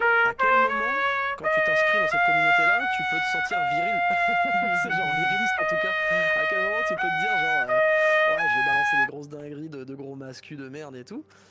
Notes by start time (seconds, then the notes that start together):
0.00 A#4
0.38 C5
0.68 C#5
1.43 D#5
2.10 F5
2.79 F#5
3.50 F5
4.89 F#5
5.58 D#5
6.97 F#5
7.68 D#5
8.37 G#5